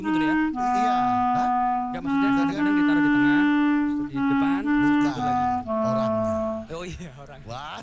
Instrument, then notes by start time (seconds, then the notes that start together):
clarinet
0.00 D#4
0.51 B3
2.02 C#4
2.54 D4
4.11 C#4
4.61 D4
5.13 B3
5.63 A3